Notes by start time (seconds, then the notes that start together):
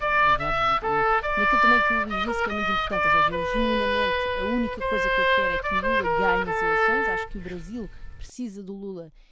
0.00 D5
0.39 E5
0.82 A4
1.22 D5
2.09 D#5
2.27 A#4
2.49 D#5
2.91 D5
3.31 B4
4.80 C5
5.62 D5
5.82 C5
6.03 A#4
6.46 A4